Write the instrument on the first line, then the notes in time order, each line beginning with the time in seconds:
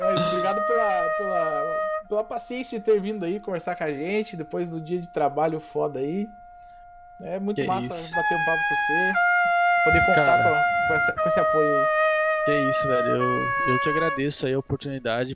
trumpet
0.00 D#5
2.03 F5
8.12 G#5
9.13 F5
11.16 D#5
13.19 C#5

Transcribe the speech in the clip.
Mas obrigado pela, pela, pela paciência de ter vindo aí conversar com a gente depois do dia de trabalho foda aí. É muito Que massa isso. bater um papo com você. Poder contar Cara. com, com, essa- com esse apoio aí. Que é isso, velho. Eu, eu que agradeço aí a oportunidade.